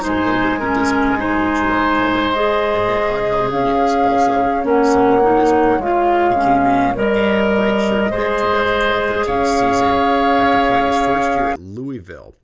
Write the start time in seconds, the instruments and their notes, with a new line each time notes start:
0.00 bassoon G#3, clarinet D#4, oboe C5
0.06 flute G#5
0.59 clarinet C#4, oboe A#4
1.18 clarinet D#4, oboe C5
2.32 clarinet G#4, flute D#5
3.50 bassoon C#4, oboe C#5, flute F5
4.63 bassoon A#3, clarinet C#4, flute F#5
5.22 clarinet D#4
5.78 bassoon G#3, clarinet F4, flute F5
6.35 clarinet C#4
6.95 bassoon G3, clarinet A#4, flute D#5
8.10 bassoon G#3, clarinet G#4, oboe C5
9.26 bassoon C#4, oboe C#5, flute F5